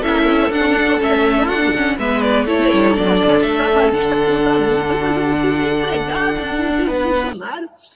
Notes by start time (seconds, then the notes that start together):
0.00 C#4 E4 A4 E5
0.50 D4 F#5
0.99 A3 C#4 E5
1.47 D4 F#5
1.75 C#4
1.98 G#3 B3 B4 E5
2.21 D5
2.45 A3 E4 A4 C#5
2.73 G3
2.95 F#3 D4 D5
3.24 D3
3.42 A3 E5
3.72 C#4
3.92 D3 D4 F#5
6.38 D4
6.86 B3 B4